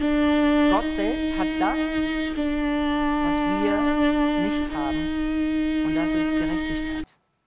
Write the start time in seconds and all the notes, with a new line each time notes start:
0.00 D4
0.78 D#4
2.35 D4
4.70 D#4